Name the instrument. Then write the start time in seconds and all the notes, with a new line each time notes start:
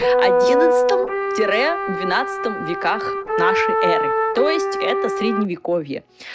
trombone
0.00 B3
1.07 G4
3.28 A4
4.35 G4